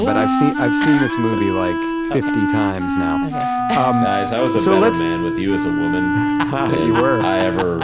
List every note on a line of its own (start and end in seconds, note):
0.03 0.53 C4
0.53 1.07 D4
1.07 2.16 E4
2.18 2.73 D4
2.76 3.29 C#4
3.29 4.35 B3
4.35 5.44 E4
5.45 6.54 D4
6.54 7.63 E4